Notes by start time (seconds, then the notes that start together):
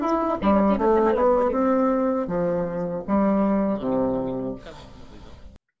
0.00 E4
0.41 G3
0.77 A3
1.14 B3
1.51 C4
2.27 F3
3.07 G3
3.79 C3